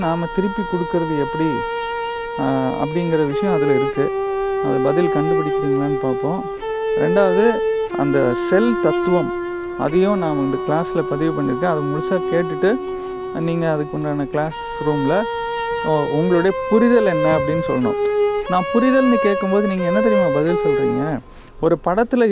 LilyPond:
\new Staff \with { instrumentName = "violin" } { \time 4/4 \tempo 4 = 91 ais'1~ | ais'4 gis'4 g'2~ | g'2 a'2 | f'2. fis'4~ |
fis'1~ | fis'2 ais'2~ | ais'4 c''2 gis'4 | cis''2 c''4 gis'4 | }